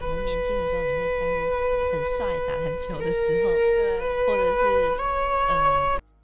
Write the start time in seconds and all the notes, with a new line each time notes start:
0.00 B4
3.00 A#4
4.00 B4
4.98 C#5